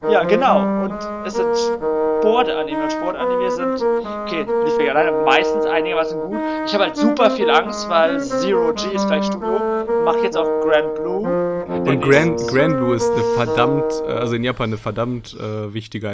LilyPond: \new Staff \with { instrumentName = "bassoon" } { \time 4/4 \tempo 4 = 134 dis8 f8 g4 gis4 ais4 | dis2 dis'4 b4 | c'8 ais8 gis4 ais4 dis4~ | dis2 dis'4. d'8 |
c'8 ais8 gis4 cis'8 c'8 ais8 gis8 | g4 a4 ais4 dis4~ | dis4 f4 f,4 ais,4 | c'4 ais4 dis2 | }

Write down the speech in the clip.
Ja, genau. Und es sind Sportanime und Sportanime sind, okay, bin ich vielleicht alleine, meistens einigermaßen gut. Ich habe halt super viel Angst, weil Zero G ist gleich Studio, mache jetzt auch Grand Blue und Grand, Grand Blue ist eine verdammt, äh, also in Japan eine verdammt äh, wichtige